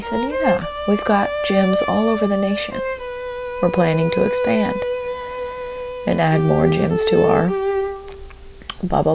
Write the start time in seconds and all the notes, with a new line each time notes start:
0.00 A#4
0.30 C5
0.61 D5
2.70 C5
2.98 B4
6.30 G4
6.89 A4
7.47 G4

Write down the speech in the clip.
said, Yeah, we've got gyms all over the nation. We're planning to expand and add more gyms to our blah, blah,